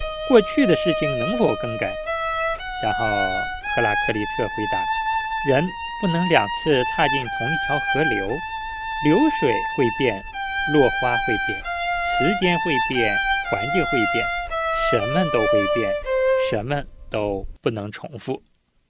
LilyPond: \new Staff \with { instrumentName = "violin" } { \time 4/4 \tempo 4 = 116 dis''1 | e''4 fis''2 gis''4 | a''2. ais''4~ | ais''4 a''4 g''2 |
a''1 | g''2~ g''8 f''4. | a''4 g''4 f''2 | e''4 d''2 c''4 | }